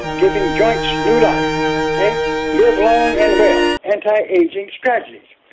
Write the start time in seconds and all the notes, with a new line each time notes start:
0.00 D#3 D#4 A#4 G5
2.52 D#4
2.85 G#5
3.14 D4 F4 A#5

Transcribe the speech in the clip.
giving joints new life. Okay, live long and well, anti-aging strategies.